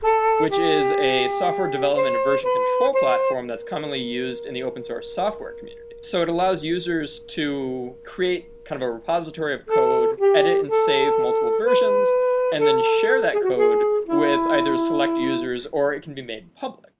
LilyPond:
\new Staff \with { instrumentName = "saxophone" } { \time 4/4 \tempo 4 = 124 a'4 g'2. | c''4 b'4 c''4 ais'4~ | ais'1~ | ais'1~ |
ais'1 | a'4 g'4 a'2 | b'2 a'4. gis'16 fis'16 | gis'4 e'2. | }